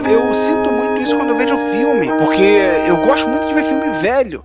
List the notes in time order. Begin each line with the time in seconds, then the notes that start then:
0.00 C4 D#4 G#4 G#5
1.03 A#3 D4 A#4
2.04 D#4 G5